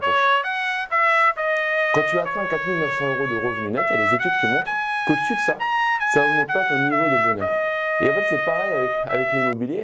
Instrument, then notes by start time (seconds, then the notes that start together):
trumpet
0.01 C#5
0.43 F#5
0.90 E5
1.36 D#5
2.24 C#5
3.76 E5
4.19 F#5
4.65 G#5
5.59 A#5
5.99 G#5
6.48 F#5
6.90 E5
7.40 D#5
9.08 E5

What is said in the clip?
poche. Quand tu atteins 4900 euros de revenus net, il y a des études qui montrent qu'au-dessus de ça, ça n'augmente pas ton niveau de bonheur. Et en fait, c'est pareil avec, avec l'immobilier,